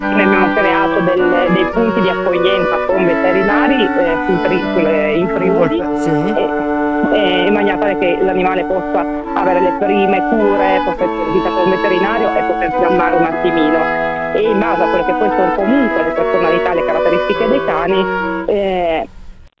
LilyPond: <<
  \new Staff \with { instrumentName = "flute" } { \time 4/4 \tempo 4 = 104 b'4. cis''8 d''4 cis''4 | d''4 e''4 fis''2 | e''2 fis''2~ | fis''1 |
a''4 fis''4 gis''4 a''4~ | a''4 fis''2 e''4~ | e''4 gis''4 fis''4 e''4~ | e''4 d''4 cis''2 | }
  \new Staff \with { instrumentName = "oboe" } { \time 4/4 g'2 fis'8 gis'8 ais'4 | b'4 a'2 b'4~ | b'4 a'2.~ | a'1~ |
a'2 b'4 cis''4~ | cis''2 b'8 fis'8 gis'4~ | gis'4 b'4. a'8 gis'4 | cis''4 b'2 ais'4 | }
  \new Staff \with { instrumentName = "clarinet" } { \time 4/4 d'4 e'4 d'8 e'8 fis'4~ | fis'4 e'4 d'2~ | d'4 cis'4 d'2~ | d'1 |
e'4 d'2 e'4~ | e'2 dis'4 b4~ | b4 e'4 dis'4 e'4 | fis'2 g'4 fis'8 e'8 | }
  \new Staff \with { instrumentName = "bassoon" } { \time 4/4 g4 e4 b,4 fis4 | b4 cis'4 d'8 cis'8 b8 a8 | g4 a4 d2~ | d2. d'4 |
cis'4 d'4 b4 a4~ | a2 b4 e4~ | e4. a8 b4 cis'8 b8 | ais4 b4 e4 fis4 | }
>>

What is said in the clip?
noi abbiamo creato del, dei punti di accoglienza con veterinari eh, sul tri, sulle, in Friuli. Sì. E, in maniera tale che l'animale possa avere le prime cure, possa essere visitato da un veterinario e poter gambare un attimino. E in base a quello che poi sono comunque le personalità, le caratteristiche dei cani, eh,